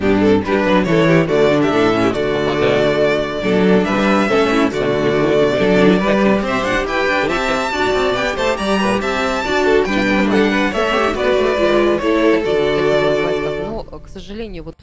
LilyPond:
<<
  \new Staff \with { instrumentName = "violin" } { \time 4/4 \tempo 4 = 140 g'8 a'8 b'4 cis''4 d''8. e''16~ | e''4 d''2.~ | d''4 e''2 d''4~ | d''2. e''8 fis''8 |
g''4 a''2 g''8 a''8 | ais''4 a''2 g''4 | fis''4 e''4 d''2 | cis''4 d''2. | }
  \new Staff \with { instrumentName = "violin" } { \time 4/4 d'4 g'8 b'8 a'8 g'8 fis'8. g'16 | a'8. g'16 fis'2. | a'4 b'4 a'8 e'8 fis'4~ | fis'4 a'4 b'4 c''4 |
b'4 e''4 d''4. c''8 | d''8 b'8 e''4 d''8 a'8 b'4 | a'8 b'8 cis''4 b'2 | a'1 | }
  \new Staff \with { instrumentName = "viola" } { \time 4/4 b8 c'8 d'4 e'4 a8 d'8~ | d'8 cis'8 a2. | d'2 cis'4 a4~ | a4 d'4 g'2~ |
g'2 fis'4 g'4~ | g'2 fis'4 d'4~ | d'4 a'8 g'8 fis'4 f'4 | e'4 fis'2. | }
  \new Staff \with { instrumentName = "cello" } { \time 4/4 g,4 g8 fis8 e4 d4 | a,4 d2. | fis4 g4 a4 d4~ | d4 fis4 g4 c'8 d'8 |
e'8 d'8 c'4 d'8 c'8 b8 a8 | g4 c'4 d'4 g4~ | g4 a4 b8 a8 gis4 | a4 d2. | }
>>